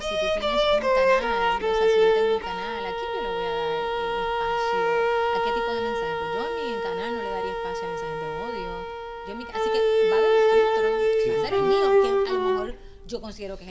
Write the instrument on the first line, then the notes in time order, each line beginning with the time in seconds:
violin
0.00 D#5
0.41 D5
0.82 C5
1.21 A#4
1.61 A4
2.42 A#4
9.52 A4
11.49 G4
12.28 F#4